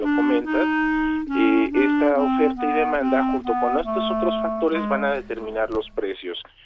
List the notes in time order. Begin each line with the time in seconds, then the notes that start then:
0.00 D4
0.42 D#4
1.25 C#4
1.70 D4
2.12 C4
2.54 B3
2.98 C4
3.41 B3
3.82 A3
4.69 G#3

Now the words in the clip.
lo comentas, eh, esta oferta y demanda, junto con estos otros factores, van a determinar los precios.